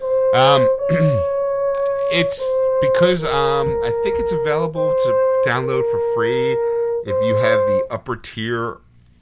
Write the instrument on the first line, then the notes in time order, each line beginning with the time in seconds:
horn
0.00 C5
0.78 C#5
2.38 C5
3.19 A#4
4.74 C5
5.53 A#4
7.07 C5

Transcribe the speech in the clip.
Um, it's because um, I think it's available to download for free if you have the upper tier.